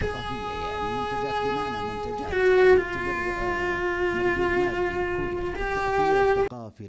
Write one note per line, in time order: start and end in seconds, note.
0.01 2.31 G#4
2.31 2.77 F#4
2.77 5.54 F4
5.55 6.47 G4